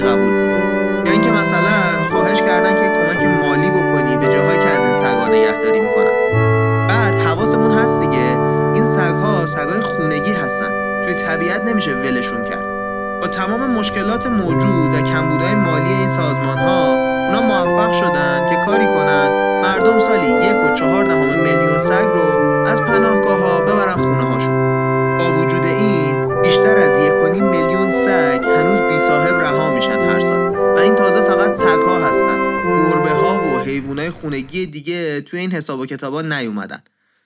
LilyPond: <<
  \new Staff \with { instrumentName = "trumpet" } { \time 4/4 \tempo 4 = 57 b'4 c''4 d''2 | e''8 fis''16 g''16 e''2 d''4~ | d''1~ | d''4.~ d''16 c''2 g''16~ |
g''8. a''4 g''4 f''4 e''16~ | e''8. d''2 c''4~ c''16~ | c''4 d''4 e''4 f''4 | e''4 d''4 c''2 | }
  \new Staff \with { instrumentName = "horn" } { \time 4/4 d'4 e'4 d'4 fis'4 | b'4 a'4. g'8 fis'4~ | fis'4 g'2.~ | g'2.~ g'8. c''16~ |
c''4.~ c''16 b'4 a'4 g'16~ | g'16 c''4. b'4 g'4~ g'16~ | g'2. f'4 | g'4. f'8 e'4 a'4 | }
  \new Staff \with { instrumentName = "trombone" } { \time 4/4 g2 a4 d'4~ | d'4. b8 cis'4 a4~ | a4 b2.~ | b4.~ b16 e'2~ e'16~ |
e'8. f'8 e'8 d'4 c'8 d'8 e'16~ | e'16 g'8 a'4 d'8 e'16 f'16 e'4~ e'16~ | e'4 b4 c'8 b8 c'4~ | c'4 b4 c'4 f'4 | }
  \new Staff \with { instrumentName = "tuba" } { \time 4/4 g8 fis8 e4 fis4 d4 | g4 a4 a,4 d4~ | d4 g2.~ | g4.~ g16 c2 c'16~ |
c'8. f4 g4 a8 b8 c'16~ | c'16 e8 f8 d8 g4 c4~ c16~ | c4 g4 c'4 a4 | g8 f8 g4 a8 g8 f8 g8 | }
>>